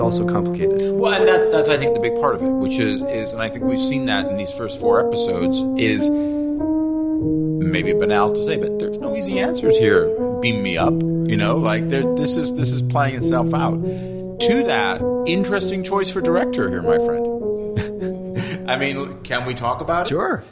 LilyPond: \new Staff \with { instrumentName = "tuba" } { \time 4/4 \tempo 4 = 100 f4 g4 a4 ais4 | c'4 cis'4 c'4 cis'4 | ais4 c'4 d'4 dis'4 | dis4 gis2 cis'8 b8 |
a4 b4 e2 | b4 b,4 e4 fis4 | ais4 b4 fis4 b4 | ais4 gis4 fis2 | }